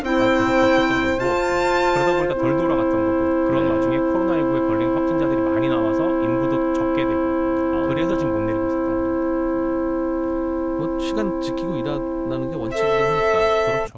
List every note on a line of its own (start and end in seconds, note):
0.00 1.16 C4
0.00 1.18 E4
0.00 13.85 C5
0.00 1.19 G5
1.18 2.32 F4
1.18 2.33 F4
1.18 2.31 A5
2.31 13.86 C4
2.31 12.72 E4
2.31 12.70 G5
12.71 13.87 A4
12.71 13.86 E5